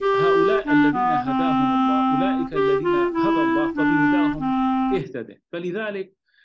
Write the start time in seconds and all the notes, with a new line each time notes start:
0.00 G4
0.64 D4
0.92 B3
1.24 C4
2.53 G4
2.81 F4
3.11 E4
3.73 D4
4.37 C4